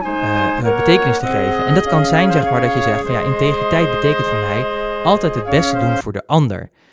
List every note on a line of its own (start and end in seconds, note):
0.00 0.62 G#3
0.00 0.61 D#4
0.00 0.64 C5
0.00 0.60 G#5
0.61 1.21 A#3
0.61 1.21 A#4
0.61 1.21 C#5
0.61 1.82 F#5
1.21 1.81 C4
1.21 2.11 D#5
1.28 6.01 G#4
1.84 2.42 C#4
1.84 3.04 F5
2.12 2.27 C#5
2.28 2.43 C5
2.42 3.02 C#3
2.42 3.04 C#5
3.03 5.43 G#3
3.03 5.45 C5
3.03 5.44 D#5
5.44 6.01 C#4
5.44 5.74 C#5
5.44 6.01 F5
5.74 6.01 C5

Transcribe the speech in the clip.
uh, betekenis te geven. En dat kan zijn, zeg maar, dat je zegt van ja, integriteit betekent voor mij altijd het beste doen voor de ander.